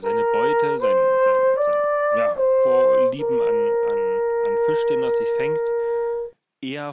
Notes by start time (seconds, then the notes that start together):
0.02 A#4
0.79 C5
1.56 D5
2.36 C5
3.18 A#4